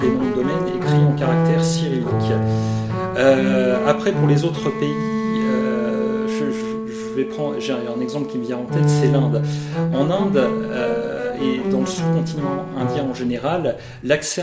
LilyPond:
\new Staff \with { instrumentName = "double bass" } { \time 4/4 \tempo 4 = 145 a8 gis8 fis4 d4 e4~ | e4 a,2 fis4 | g4 a4 d4 a4~ | a1~ |
a1~ | a4 d2~ d8 e8 | fis8 g8 a4 ais4 b8 a8 | g8 fis8 e4 fis4 b,4 | }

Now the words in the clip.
des noms de domaine écrits en caractère cyrillique. Euh, après, pour les autres pays, euh, je, je, vais prendre, j'ai un exemple qui me vient en tête, c'est l'Inde. En Inde euh, et dans le sous-continent indien en général, l'accès